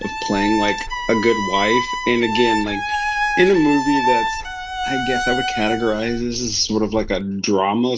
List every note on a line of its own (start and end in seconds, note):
0.00 0.88 A5
0.90 2.21 B5
2.21 2.66 A5
2.67 3.54 G#5
3.54 4.42 A5
4.44 6.21 F#5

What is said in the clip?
of playing like a good wife. And again, like in a movie that's I guess I would categorize this as sort of like a drama